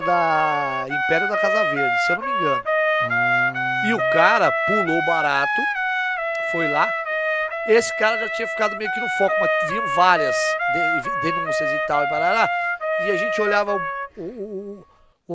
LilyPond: \new Staff \with { instrumentName = "trumpet" } { \time 4/4 \tempo 4 = 136 cis''2 fis''4 dis''4 | f''4 cis''4 dis''4 f''4 | fis''4 dis''4 e''4 fis''4 | gis''4 fis''4 e''2 |
dis''4 e''2. | fis''4 dis''4 cis''4 dis''4 | f''4 cis''4 dis''4 f''4~ | f''4 dis''2 cis''4 | }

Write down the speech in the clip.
da Império da Casa Verde, se eu não me engano. Ah, E o cara pulou barato, foi lá. Esse cara já tinha ficado meio que no foco, mas vinham várias de- denúncias e tal, e barará. E a gente olhava o, o, o,